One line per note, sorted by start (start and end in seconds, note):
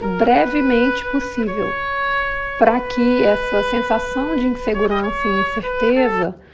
0.00 0.28 A#4
0.28 1.46 B4
1.46 2.64 C#5
2.64 4.71 B4
4.73 4.88 C#5
4.90 5.02 D#5
5.02 5.62 C#5
5.62 5.92 B4
5.95 6.25 A4